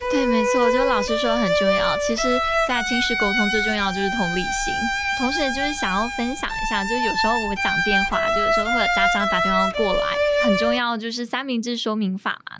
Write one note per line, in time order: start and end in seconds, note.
0.00 1.07 B4
1.07 2.15 D5
2.17 2.69 E5
2.69 3.77 F#5
3.77 6.47 G5
6.49 7.55 A5
7.55 8.09 G5
8.12 8.65 E5
8.65 9.19 F5
9.19 9.73 E5
9.73 10.79 D5